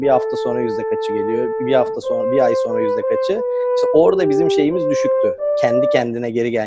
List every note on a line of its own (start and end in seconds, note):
0.00 2.00 A4
2.02 2.68 C5
2.68 3.00 B4
3.00 3.33 C5
3.35 4.01 B4
4.02 4.68 G4
4.69 5.36 C5
5.38 6.02 D5